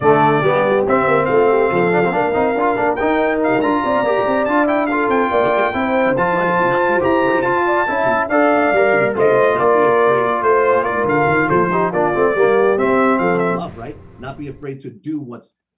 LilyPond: <<
  \new Staff \with { instrumentName = "trumpet" } { \time 4/4 \tempo 4 = 141 d''2 e''4 f''4~ | f''2. g''4 | f''8 ais''2 a''8 g''8 f''8 | g''2~ g''8 a''4.~ |
a''8 ais''4 a''2 f''8~ | f''4. dis''4 d''4.~ | d''8 c''4 d''8 f''4 c''4 | d''2 e''4 f''8 e''8 | }
  \new Staff \with { instrumentName = "horn" } { \time 4/4 a'4 g'2 f'8 g'8 | a'4 ais'2.~ | ais'4 d''2~ d''8 a'8~ | a'8 d''4 c''2~ c''8~ |
c''2 d''8 e''4 d''8~ | d''4. c''4 ais'4.~ | ais'8 c''4 ais'4. a'8 g'8 | f'4 g'2 a'4 | }
  \new Staff \with { instrumentName = "trombone" } { \time 4/4 a4 b4 c'2~ | c'8 d'16 c'16 d'8 dis'8 f'8 d'8 dis'4~ | dis'8 f'4 g'4 f'8 e'8 f'8~ | f'4. e'4 f'4.~ |
f'8 g'4 f'4 e'4 a'8~ | a'8 ais'4 f'2~ f'8~ | f'2.~ f'8 dis'8 | d'8 c'8 ais4 c'2 | }
  \new Staff \with { instrumentName = "tuba" } { \time 4/4 d4 g4 c'8 ais8 a4 | f4 ais8 c'8 d'8 ais8 dis'4~ | dis'8 d'8 c'8 ais8 c'8 d'4. | c'8 ais4 c'4 f4 f'8~ |
f'8 e'4 f'4 cis'4 d'8~ | d'8 g4 a4 ais4.~ | ais8 a4 ais8 d8 dis8 f4 | ais8 a8 g4 c'4 f4 | }
>>